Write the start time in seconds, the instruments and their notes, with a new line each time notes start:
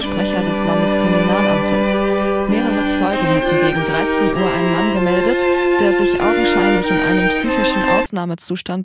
0.00 cello G3, viola D4, violin B4 D5
1.89 viola G4
2.48 viola D4, violin G5
3.10 cello C4, viola D#4, violin C5
3.43 cello D4, viola F4
3.74 cello D#4, viola G4, violin A#4
4.35 cello E4, violin C5 A#5
4.96 cello F4, viola F4, violin A5
6.19 cello D4, violin A#4 F5
6.82 viola D#4, cello D#4, violin G5
7.43 cello C4, violin C5 A5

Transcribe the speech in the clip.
Sprecher des Landeskriminalamtes. Mehrere Zeugen hätten gegen 13 Uhr einen Mann gemeldet, der sich augenscheinlich in einem psychischen Ausnahmezustand